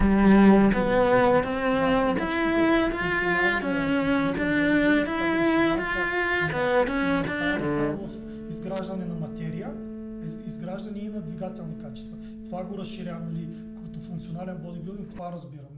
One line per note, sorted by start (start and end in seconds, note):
0.00 0.71 G3
0.73 1.43 B3
1.43 2.16 C4
2.18 2.90 E4
2.91 3.61 F4
3.61 4.34 C#4
4.37 5.06 D4
5.06 5.77 E4
5.77 6.50 F4
6.52 6.87 B3
6.87 7.23 C#4
7.27 7.59 D4
7.59 7.95 D3
7.95 15.17 A3